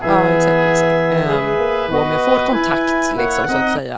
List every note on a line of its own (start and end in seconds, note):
0.00 1.28 E3
0.00 1.26 B3
0.00 1.26 G#4
0.00 1.91 E5
1.26 1.57 G#3
1.26 1.89 G#4
1.26 3.17 B4
1.57 1.89 A#3
1.89 2.51 B3
1.89 2.53 F#4
1.89 2.52 D#5
2.51 3.14 E4
2.51 3.48 E4
2.51 3.15 G#5
3.16 3.47 A#3
3.16 3.47 C#5
3.16 3.79 F#5
3.47 3.79 C4
3.47 3.79 D#4
3.47 3.79 D#5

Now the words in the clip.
Ja, exakt, exakt. Ehm, och om jag får kontakt, liksom, så att säga,